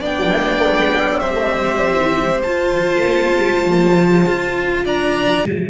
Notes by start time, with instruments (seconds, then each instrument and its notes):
0.00 cello B3, viola D4, violin D5 G5
1.19 cello C4, violin C5 E5
1.26 viola G4
2.42 cello F4, viola F4, violin A5
3.65 cello F3
4.27 cello F4
4.85 cello D4, violin D5 A#5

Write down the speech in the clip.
como é que foi gerada a tua vida nele e o que ele fez por você, você